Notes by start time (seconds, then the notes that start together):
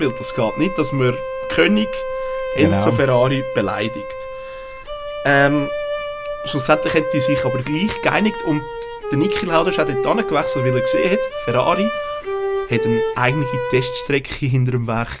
0.00 C5
4.86 D5
6.70 C5
7.63 A#4
9.01 G#4
9.49 G4
10.38 C5
11.30 D5
12.24 G4
12.69 A4
13.17 B4